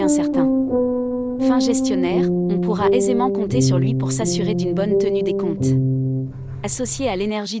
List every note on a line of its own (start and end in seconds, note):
0.00 0.32 D4
0.32 0.67 C4
0.69 1.39 B3
1.39 2.08 C4
2.09 2.78 F3
2.79 3.49 G3
3.51 4.20 C3
4.20 4.87 F3
4.87 5.57 G3
5.59 6.29 C3